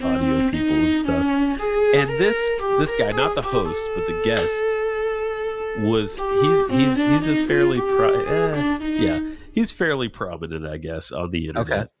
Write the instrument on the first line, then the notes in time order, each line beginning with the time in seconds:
viola
0.00 C4
0.52 D#4
1.04 C#4
1.59 G#4
2.08 A#4
2.59 G4
2.87 A#4
3.11 G#4
3.43 G4
3.64 A4
6.18 G4
6.69 C4
6.95 D4
7.22 D#4
7.48 F4
7.75 G4
8.25 G#4
8.54 D4
8.80 D#4